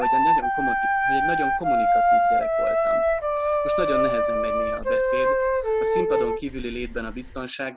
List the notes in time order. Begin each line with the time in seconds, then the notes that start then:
0.00 A5
0.41 G5
1.62 F5
2.40 E5
3.21 D5
4.84 C5
5.63 A4